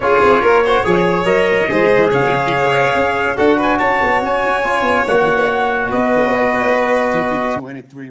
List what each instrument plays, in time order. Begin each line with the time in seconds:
0.00 tuba C#4, trombone F4, violin G#4, trumpet C#5
0.22 tuba C4
0.41 tuba A#3, violin A#4
0.64 trombone F#4, violin C5
0.84 tuba F3, trombone G#4, violin C#5
1.24 tuba F#3, trombone A#4, trumpet D#5
1.68 tuba G#3, trombone G#4, violin C5
2.10 tuba C#3, violin C#5, trumpet F5
2.95 tuba C#4
3.36 tuba D4, trombone F#4, violin A4, trumpet F#5
3.57 violin B4, trumpet G#5
3.78 tuba C#4, violin C#5, trumpet A5
4.02 tuba B3
4.22 tuba C#4, trumpet G#5
4.64 trombone F4
4.82 tuba B3
5.07 tuba A#3, trombone F#4, trumpet F#5
5.90 tuba B3, violin B4, trumpet D#5